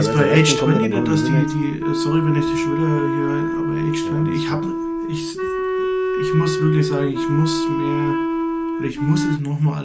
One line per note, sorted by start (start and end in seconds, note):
0.00 0.88 A4
0.88 1.77 D#4
1.77 5.34 E4
5.34 7.12 F#4
7.12 8.91 E4
8.93 9.38 D4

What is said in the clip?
ist bei Age 20 nicht, dass die, die, äh, sorry, wenn ich dich schon wieder hier, aber Age 20, ja, ich habe, ich, ich muss wirklich sagen, ich muss mehr, oder ich muss es nochmal